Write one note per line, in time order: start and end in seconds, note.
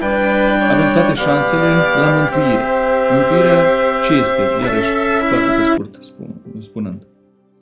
0.00 1.15 G3
0.00 1.14 D4
0.00 0.58 B4
0.00 1.16 G5
0.59 1.17 C#5
1.14 2.30 B3
1.14 4.60 G4
1.14 2.33 D5
1.14 2.31 F5
2.30 4.60 C4
2.30 4.62 C5
2.30 5.77 E5
4.62 5.78 C#4
4.62 5.20 A4
4.62 5.77 E5
5.20 5.78 E4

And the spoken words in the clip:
Avem toate șansele la mântuire. Mântuirea ce este? Iarăși, foarte pe scurt spun, spunând.